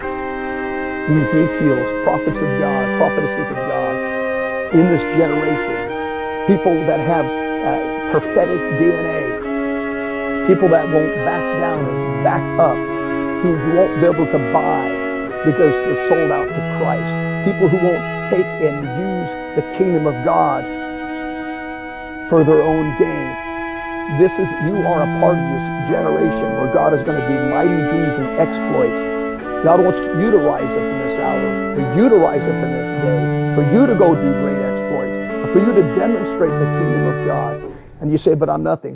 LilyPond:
<<
  \new Staff \with { instrumentName = "trumpet" } { \time 4/4 \tempo 4 = 51 c''2 d''4 dis''4 | f''4 g''2 dis''4 | e''4 dis''4 cis''2 | e''4 dis''4 e''2 |
fis''2. gis''4~ | gis''4 g''2 fis''4 | e''4 d''4 e''4 fis''4~ | fis''4 e''2 d''4 | }
  \new Staff \with { instrumentName = "horn" } { \time 4/4 g'4 c''4 b'4 c''4 | ais'2. gis'4~ | gis'1 | fis'4 b'2.~ |
b'1~ | b'2 cis''4 a'4~ | a'4 fis'4 a'2~ | a'8 b'16 cis''16 b'4 a'2 | }
  \new Staff \with { instrumentName = "cello" } { \time 4/4 dis'2 g'2 | f'4 dis'2. | cis'4. c'8 e'4. dis'8 | cis'4 fis'4 gis'2 |
dis'2. e'4~ | e'2. d'4 | cis'4 d'4 cis'4 d'4~ | d'2 cis'4 fis'4 | }
  \new Staff \with { instrumentName = "double bass" } { \time 4/4 c'4 gis4 g4 c'4 | d'4 dis'2 c'4 | cis'4 gis4 cis4 cis'8 b8 | ais4 b4 e2 |
b2. e'4~ | e'4 e4 a4 d'4 | a4 b4 a8 g8 fis8 e8 | d4 g4 a4 d4 | }
>>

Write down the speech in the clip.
Ezekiel's, prophets of God, prophetesses of God, in this generation. People that have uh, prophetic DNA. People that won't back down or back up, who you won't be able to buy because they're sold out to Christ. People who won't take and use the kingdom of God for their own gain. This is, you are a part of this generation where God is going to do mighty deeds and exploits. God wants you to rise up in this hour, for you to rise up in this day, for you to go do great exploits, and for you to demonstrate the kingdom of God. And you say, but I'm nothing.